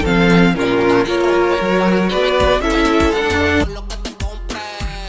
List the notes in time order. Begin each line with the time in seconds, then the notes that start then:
0.00 F3 C4 A4 F5
0.54 A#2 C#4 F4 A#4
1.05 A#3 F4 A#4 C#5
1.58 F#3 F#4
2.09 B3 B4 D5
2.59 C#4 E4 A4 E5
3.12 D4 F#5